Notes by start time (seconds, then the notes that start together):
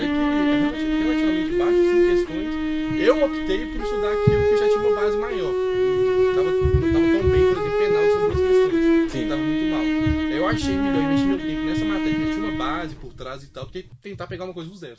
0.00 D4
0.72 D#4
1.49 F4
2.27 D#4
3.79 G#4
5.30 F#4
6.81 E4
7.19 F#4
7.55 G#4
8.31 F#4
8.70 E4
9.12 D#4
10.61 C#4
11.37 D#4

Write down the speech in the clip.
é que é relativamente baixo, sim, questões. Eu optei por estudar aquilo que eu já tinha uma base maior. E tava, não tava tão bem, por exemplo, penal, que são duas questões. Sim. Tava muito mal. Eu achei melhor investir meu tempo nessa matéria, que já tinha uma base por trás e tal, do que tentar pegar uma coisa do zero.